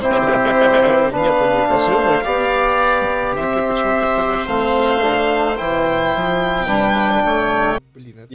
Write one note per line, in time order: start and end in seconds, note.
0.00 1.11 C4
0.00 1.11 E4
0.00 1.12 G4
0.00 1.12 C5
1.11 1.66 B3
1.11 2.22 D4
1.11 1.68 B4
1.11 3.36 F5
1.68 2.23 A3
1.68 2.24 C5
2.23 3.36 B3
2.23 4.46 G4
2.23 3.35 D5
3.35 4.47 C4
3.35 6.66 C5
3.35 4.46 E5
4.46 5.58 A3
4.46 5.00 C4
4.46 5.57 F5
5.00 5.56 D4
5.57 6.15 E3
5.57 6.66 E4
5.57 7.78 G5
6.15 6.67 F3
6.66 7.22 G3
6.66 7.77 D4
6.66 7.21 B4
7.25 7.78 A3
7.25 7.78 C#5